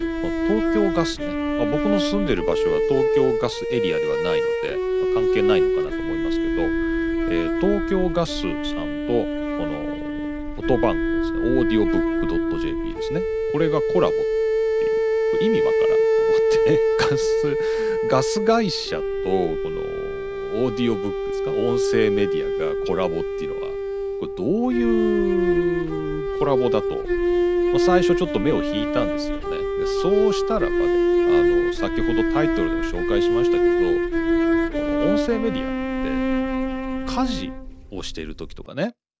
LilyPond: \new Staff \with { instrumentName = "viola" } { \time 4/4 \tempo 4 = 51 e'4 d'4 a'4 ais'4 | fis'4 e'2 d'4~ | d'4 e'2 a'4~ | a'1 |
g'1~ | g'4 f'4 g'4 f'4 | d'4 g'4 f'4 e'4 | f'4 e'8 d'8 c'2 | }